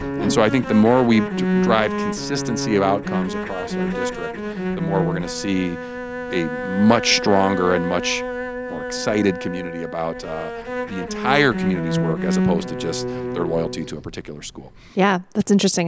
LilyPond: \new Staff \with { instrumentName = "cello" } { \time 4/4 \tempo 4 = 138 cis4 cis'8 c'8 ais8 gis8 fis4 | gis4 cis2 fis8 gis8 | ais8 fis8 b8 ais8 gis8 fis8 e4 | b1~ |
b1~ | b2.~ b8 ais8~ | ais8 b8 ais8 gis4 fis8 e4 | fis4 b,2. | }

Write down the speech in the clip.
And so I think the more we d- drive consistency of outcomes across our district, the more we're going to see a much stronger and much more excited community about uh, the entire community's work as opposed to just their loyalty to a particular school. Yeah, that's interesting.